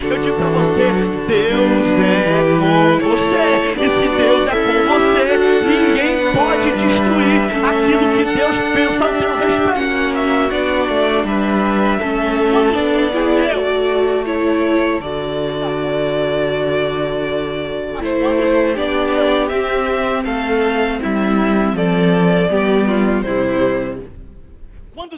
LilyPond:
<<
  \new Staff \with { instrumentName = "violin" } { \time 4/4 \tempo 4 = 80 a'2 b'2 | cis''4 d''4 e''4 fis''4~ | fis''4 e''2 fis''4 | e''4 fis''8 e''8 d''4 e''4~ |
e''4 d''2 cis''4 | d''1 | c''4 d''4 e''4 f''4 | e''4 d''2 c''4 | }
  \new Staff \with { instrumentName = "violin" } { \time 4/4 fis'2 d'4 g'8 b'8 | a'4 g'8 fis'8 e'4 a'4 | b'2 a'2 | g'4 fis'2 b'4 |
a'4. gis'8 a'2~ | a'1~ | a'4 g'2 a'4 | e'4 a'4 g'8 f'8 e'4 | }
  \new Staff \with { instrumentName = "viola" } { \time 4/4 d'2 b4 e'4~ | e'4 d'4 a'8 g'8 fis'8 e'8 | d'2 cis'4 d'4~ | d'4 cis'4 d'2 |
cis'4 d'8 e'8 fis'4 e'4 | fis'1 | e'4 d'4 c'2~ | c'2 b4 g4 | }
  \new Staff \with { instrumentName = "cello" } { \time 4/4 d8 e8 fis8 d8 g8 fis8 e4 | a4 b4 cis'4 d'8 cis'8 | b8 a8 g4 a4 d'4~ | d'4 ais4 b8 a8 g4 |
a4 b4 a2 | d1 | a4 b4 c'4 a4 | g4 f4 g4 c4 | }
>>